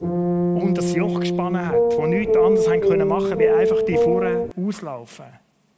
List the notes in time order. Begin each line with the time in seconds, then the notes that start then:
0.01 F3
1.69 A#3
2.26 A3
2.80 G3
3.35 A3
3.92 A#3